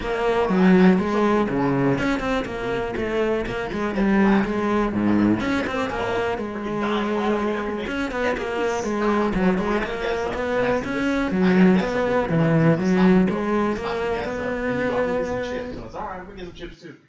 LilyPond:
\new Staff \with { instrumentName = "cello" } { \time 4/4 \tempo 4 = 122 ais4 fis4 gis4 cis4 | cis'8 c'8 ais4 a4 ais8 gis8 | g4 gis4 gis,4 cis'8 c'8 | ais4 gis2. |
cis'8 b8 ais4 gis4 fis8 gis8 | ais4 b4 cis'4 fis4 | b4 e4 fis4 gis4 | ais4 b2. | }